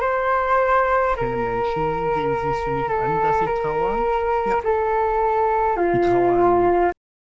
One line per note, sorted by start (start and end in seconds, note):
0.00 1.15 C5
1.16 2.88 A#4
2.88 3.46 A4
3.46 4.61 A#4
4.63 5.76 A4
5.76 6.92 F4